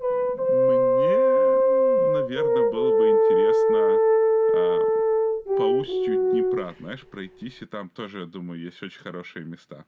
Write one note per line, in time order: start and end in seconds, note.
0.00 0.38 B4
0.38 2.32 C5
2.34 2.73 A#4
2.73 5.45 A4
5.45 5.84 G4
5.87 6.65 F#4